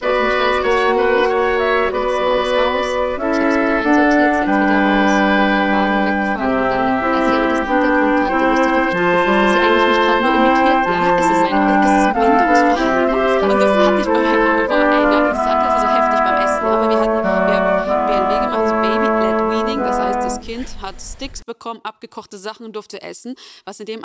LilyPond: <<
  \new Staff \with { instrumentName = "flute" } { \time 4/4 \tempo 4 = 94 d''4 fis''4. e''8 d''4~ | d''4 e''4 fis''4 g''4~ | g''2 e''2 | g''2 a''2 |
g''4 a''4 g''4 f''4 | e''4 d''4 c''4 d''4 | e''4. d''8 cis''4 d''4~ | d''4 cis''2 b'4 | }
  \new Staff \with { instrumentName = "oboe" } { \time 4/4 b'4 cis''8 b'8 cis''4 b'4~ | b'4 a'2 b'4~ | b'2 g'2~ | g'4 c''2.~ |
c''2~ c''8 b'8 a'4 | g'8 c''8 b'4 a'4 g'8 f'8 | e'2. fis'4 | e'1 | }
  \new Staff \with { instrumentName = "clarinet" } { \time 4/4 fis'1~ | fis'4 e'4 d'2~ | d'2 c'4 e'4 | d'4 e'4 f'2 |
e'4 f'8 e'8 d'4 c'8 d'8 | e'16 f'16 g'4 f'8 e'4 d'4 | b2 a2 | b4 a2 b4 | }
  \new Staff \with { instrumentName = "bassoon" } { \time 4/4 b4 ais2 b4~ | b4 cis'4 d'4 g4~ | g2 c4 c'4 | b4 c'4 f8 g8 a4 |
c'4 f4 g4 a8 b8 | c'4 g4 a4 b4 | gis2 a4 fis4 | gis4 a2 gis4 | }
>>